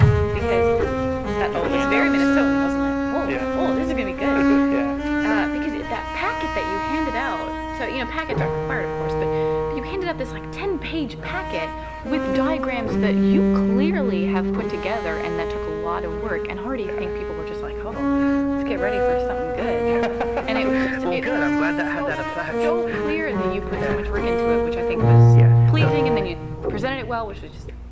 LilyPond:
\new Staff \with { instrumentName = "double bass" } { \time 4/4 \tempo 4 = 72 gis8 ais8 c'8 gis8 cis'2 | c'4 cis'4 d'4 dis'4~ | dis'2 dis2~ | dis4. dis'4 c'4 g8~ |
g4. gis2~ gis8~ | gis4. cis'4 b4 ais8~ | ais8 c'4 d'4 dis'8 ais8 gis8 | fis8 gis8 ais4 ais,4 dis4 | }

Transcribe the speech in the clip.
because that Yeah, oh was very Minnesotan, wasn't it? Oh, Yeah. oh, this is going to be good. Yeah. uh, because it, that packet that you handed out, so you know packets Okay. aren't required, of course, but, but you handed out this like ten page packet with diagrams that you clearly have put together and that took a lot of work. And I already think people were just like, oh, let's get ready for something good. and it was just Well, good. I'm glad that had that effect. So clear that you put so much work into it, which I think was Yeah. pleasing, and then you presented it well, which was just